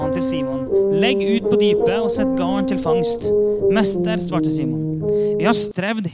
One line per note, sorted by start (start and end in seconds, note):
0.00 0.69 C4
0.69 1.41 G3
1.43 1.78 G#3
1.79 2.15 A#3
2.15 2.84 C4
2.84 3.20 A#3
3.22 3.57 G#3
3.59 3.93 G3
3.93 4.29 F3
4.29 5.00 D#3
5.00 5.71 G#3